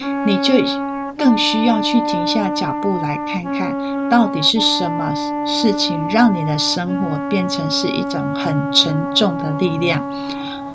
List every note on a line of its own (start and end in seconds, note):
0.00 1.13 C#4
1.14 3.40 D4
3.40 4.52 C#4
4.52 6.79 D4
6.80 10.74 C#4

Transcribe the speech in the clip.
你就。更需要去停下脚步来看看，到底是什么事情让你的生活变成是一种很沉重的力量，